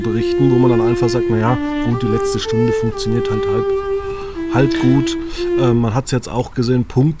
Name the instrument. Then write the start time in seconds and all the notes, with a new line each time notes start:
viola
0.00 F4
1.44 D4
1.91 G4
2.43 A4
2.91 G4
4.35 E4
5.36 F4